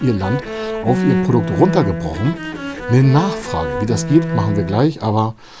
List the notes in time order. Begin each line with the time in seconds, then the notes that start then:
0.00 C#4
0.20 B3
0.44 A3
0.86 F#3
1.28 E3
2.15 E4
2.36 D#4
2.56 C#4
2.79 B3
3.01 A3
3.44 B3
3.87 E3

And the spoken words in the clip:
Ihr Land, auf Ihr Produkt runtergebrochen, eine Nachfrage. Wie das geht, machen wir gleich, aber